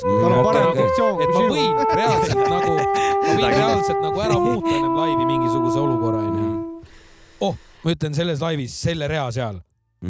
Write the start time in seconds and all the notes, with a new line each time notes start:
0.00 B4
0.75 C5
1.14 B4
1.52 A4
2.29 G4
4.20 F4
4.57 E4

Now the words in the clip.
tal on parem diktsioon kui sinul. et ma võin reaalselt nagu, ma võin reaalselt nagu ära muuta ennem laivi mingisuguse olukorra onju. Mhm. oh, ma ütlen selles laivis selle rea seal mm.